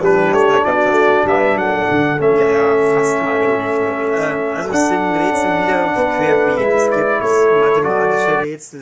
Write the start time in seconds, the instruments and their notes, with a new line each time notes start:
0.00 tuba G3, trombone D4, horn G4, trumpet B4
0.33 tuba A3, trumpet C#5
0.64 tuba B3, horn F#4, trumpet D5
0.91 tuba A3
1.24 tuba G3, horn B4, trumpet E5
1.56 tuba F#3, horn A4, trumpet F#5
1.90 tuba D3
2.18 tuba A3, trombone C#4, trumpet E5
4.71 tuba D4, trombone D4, trumpet F#5
5.31 tuba C#4
5.94 tuba B3, horn B4
6.26 tuba A3
6.57 tuba G#3, trombone E4, trumpet E5
6.91 trumpet D5
7.20 tuba A3, horn A4, trumpet C#5
7.82 tuba F#3, trombone F#4, trumpet D5